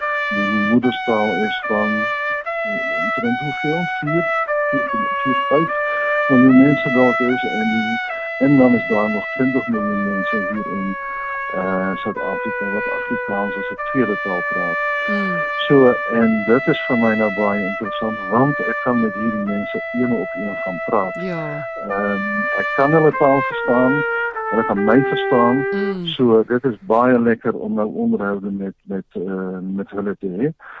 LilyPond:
\new Staff \with { instrumentName = "trumpet" } { \time 4/4 \tempo 4 = 74 d''4 fis''4 d''4 e''4 | fis''4 e''8 d''8 cis''4 d''4 | e''4 fis''4 e''2 | d''4 cis''2 b'4~ |
b'4 d''2. | e''2 d''2 | e''2. d''4~ | d''8 c''8 ais'4 a'8 g'4. | }